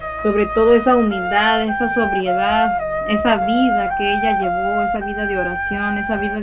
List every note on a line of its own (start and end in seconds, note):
0.00 1.09 D#5
1.09 1.65 F5
1.67 2.22 G5
2.24 2.79 F5
2.79 3.35 D#5
3.35 3.90 F5
3.90 4.42 G5
4.42 4.98 F5
4.99 6.38 G5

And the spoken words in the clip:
sobre todo esa humildad, esa sobriedad, esa vida que ella llevó, esa vida de oración, esa vida